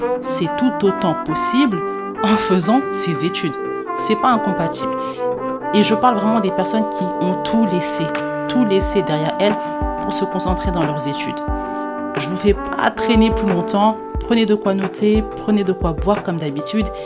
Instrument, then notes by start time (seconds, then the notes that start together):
trombone
0.00 B3
0.23 C4
0.43 D4
0.84 E4
1.28 F4
1.71 G4
2.16 A4
2.62 G4
3.86 F4
4.32 D4
4.76 C4
5.15 B3
5.38 C4
5.61 D4
6.03 E4
6.47 D4
12.55 C#4
12.95 A3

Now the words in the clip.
c'est tout autant possible en faisant ses études. C'est pas incompatible. Et je parle vraiment des personnes qui ont tout laissé, tout laissé derrière elles pour se concentrer dans leurs études. Je vous fais pas traîner plus longtemps. Prenez de quoi noter, prenez de quoi boire comme d'habitude.